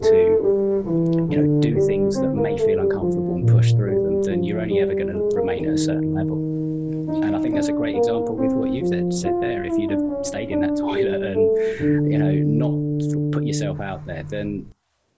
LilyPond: \new Staff \with { instrumentName = "tuba" } { \time 4/4 \tempo 4 = 140 a4 g4 e4 d4 | g4 c'8 ais8 a8 g8 f4 | ais,4 g4 f4 g4 | gis8 ais8 dis2.~ |
dis8 dis'4 d'4 ais4 c'8~ | c'8 f4 f'4 e'8 d'8 cis'8~ | cis'8 d'4 g4 a4 d8~ | d1 | }